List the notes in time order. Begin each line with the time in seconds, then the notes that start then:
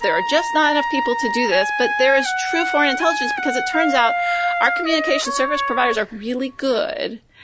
0.00 A#5
1.50 G#5
2.25 F#5
2.99 G#5
3.37 F#5
3.73 F5
4.84 D#5
5.24 C#5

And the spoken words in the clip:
There are just not enough people to do this. But there is true foreign intelligence because it turns out our communication service providers are really good